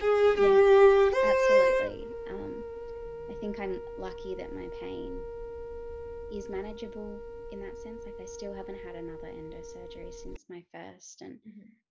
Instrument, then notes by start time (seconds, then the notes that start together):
violin
0.00 G#4
0.37 G4
1.12 C5
1.88 A#4